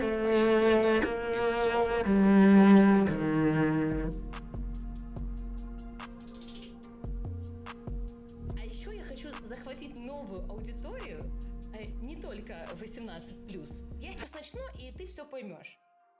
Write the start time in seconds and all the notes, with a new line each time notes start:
0.00 A3
1.04 A#3
2.04 G3
3.08 D#3
4.08 A#3